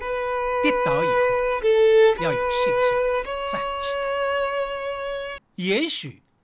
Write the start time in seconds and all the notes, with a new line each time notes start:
0.00 B4
1.62 A4
2.17 B4
3.25 C#5